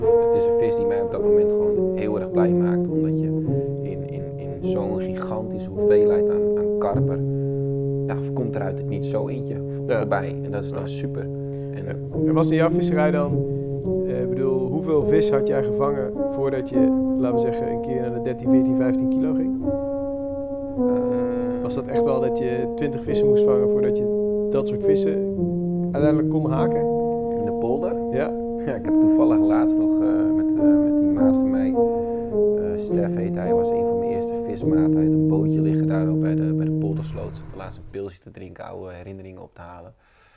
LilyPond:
\new Staff \with { instrumentName = "tuba" } { \time 4/4 \tempo 4 = 52 ais4 gis8 fis8 f8 dis8 cis4 | fis4 gis4 cis2~ | cis2~ cis8 dis8 f8 cis8 | fis4 gis4 cis'8 c'8 ais4 |
c'4 cis'4 b4 ais4 | gis4. g8 f8 dis8 ais4~ | ais4 dis'4. d'8 c'8 ais8 | gis8 f8 ais4 dis2 | }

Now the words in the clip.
een, het is een vis die mij op dat moment gewoon heel erg blij maakt. Omdat je in, in, in zo'n gigantische hoeveelheid aan, aan karper... Ja, komt er uit het niet zo eentje Ja. voorbij. En dat is dan Ja. super. En was in jouw visserij dan... eh, bedoel, hoeveel vis had jij gevangen voordat je, laten we zeggen, een keer naar de 13, 14, 15 kilo ging? eh, Was dat echt wel dat je 20 vissen moest vangen voordat je dat soort vissen uiteindelijk kon haken? In de polder? Ja. Ja, ik heb toevallig laatst nog eh, met, eh, met die maat van mij, eh Stef heet hij, was een van mijn eerste vismaten. Hij had een bootje liggen daar ook bij de, bij de poldersloot. Zat laatst een pilsje te drinken, oude herinneringen op te halen.